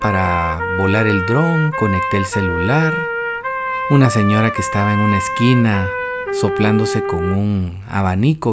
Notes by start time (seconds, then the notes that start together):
0.00 C5
0.58 A#4
1.71 C5
2.31 A#4
3.43 C5
3.99 D5
4.54 C5
5.71 B4
6.26 G4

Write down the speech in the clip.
para volar el dron, conecté el celular. Una señora que estaba en una esquina soplándose con un abanico